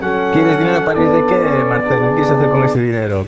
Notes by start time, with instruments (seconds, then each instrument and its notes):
0.00 tuba F#3, trombone C#4, horn A4, trumpet F#5
0.94 tuba B3, trombone D4, trumpet D5
1.40 trombone C#4
1.83 trombone D4, horn G#4